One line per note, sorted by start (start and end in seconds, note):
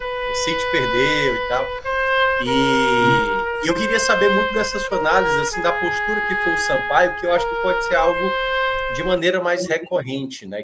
0.00 1.81 B4
1.84 2.45 C5
2.46 3.68 A#4
3.68 4.90 C5
4.90 5.51 A#4
5.51 7.35 G#4
7.35 7.94 A#4
7.94 9.17 C5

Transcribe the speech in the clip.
o City perdeu e tal. E, e, eu queria saber muito dessa sua análise, assim, da postura que foi o Sampaio, que eu acho que pode ser algo de maneira mais recorrente, né?